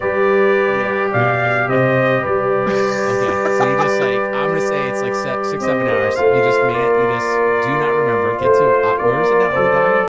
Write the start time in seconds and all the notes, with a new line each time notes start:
0.00 G3 G4 B4 D5
1.11 B2 D5 F5
1.68 C3 C5 D#5
2.22 G3 B4 D5
5.59 C4 C5 D#5
5.88 A#3
6.15 A3 F4 F5
6.72 A#3 A#4 D5
8.38 A3 C5
8.96 A#3 A#4 D5
9.49 A4 C5
9.56 F#3